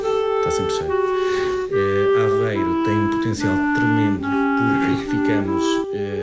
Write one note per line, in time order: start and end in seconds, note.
0.00 0.83 A4
0.86 1.68 F#4
1.68 2.52 G4
2.52 3.35 E4
3.36 4.19 D4
4.19 5.02 C#4
5.03 5.44 D4
5.44 5.84 E4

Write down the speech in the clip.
está sempre cheio. Aveiro tem um potencial tremendo porque ficamos